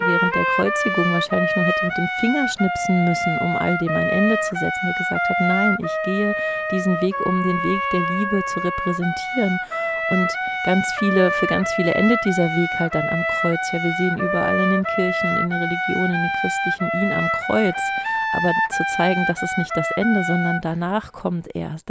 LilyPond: \new Staff \with { instrumentName = "trumpet" } { \time 4/4 \tempo 4 = 93 ais'8 c''8 d''4 dis''4 fis''4 | f''2 dis''4 fis''4 | f''4 dis''2 cis''4~ | cis''2 fis''4 e''4 |
fis''4 d''4 e''4 fis''4 | e''4 fis''4 d''4 e''4 | fis''4 g''4 e''4 fis''8 g''8 | a''4 g''4 fis''8 e''8 fis''4 | }